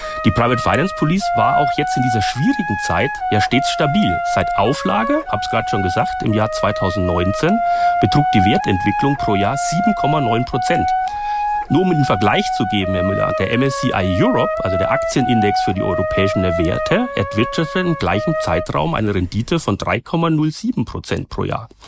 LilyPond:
\new Staff \with { instrumentName = "flute" } { \time 4/4 \tempo 4 = 103 dis''2 f''4 fis''4 | gis''4. fis''8 f''2 | cis''4 fis''4.~ fis''16 dis''4~ dis''16~ | dis''8. f''4 fis''4 gis''4 f''16~ |
f''2 fis''4 gis''4 | fis''2 dis''4 cis''4 | dis''4 e''4 fis''4 dis''4 | e''8 dis''8 cis''2 dis''4 | }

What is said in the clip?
Die Private Finance Police war auch jetzt in dieser schwierigen Zeit ja stets stabil. Seit Auflage, hab's gerade schon gesagt, im Jahr 2019 betrug die Wertentwicklung pro Jahr 7,9 Prozent. Nur um einen Vergleich zu geben, Herr Müller, der MSCI Europe, also der Aktienindex für die europäischen Werte, erwirtschaftete im gleichen Zeitraum eine Rendite von 3,07 Prozent pro Jahr.